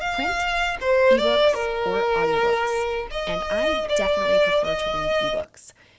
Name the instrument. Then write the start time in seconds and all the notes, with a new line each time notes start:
violin
0.00 F5
0.80 C5
1.17 D5
1.54 A#4
3.10 D#5
3.89 D5
4.64 D#5